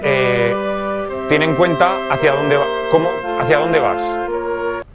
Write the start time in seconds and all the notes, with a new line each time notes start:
0.00 G3 G4 B4 D5
1.08 C4 C5 E5
2.17 A#3
3.22 A3 F4 F5
4.25 A#3 A#4 C#5